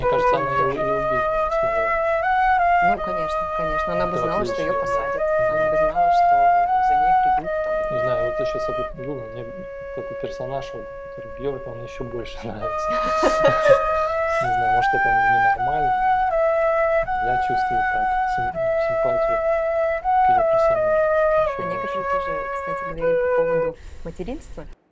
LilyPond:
\new Staff \with { instrumentName = "flute" } { \time 4/4 \tempo 4 = 81 b'8 cis''8 dis''4 e''4 fis''8 f''8 | dis''2 cis''4 dis''4 | f''4 fis''4 dis''2 | cis''1~ |
cis''4 dis''2 e''8 fis''8 | g''4 fis''4 e''4 fis''4~ | fis''4 e''2 fis''8 e''8 | dis''4 cis''2 b'4 | }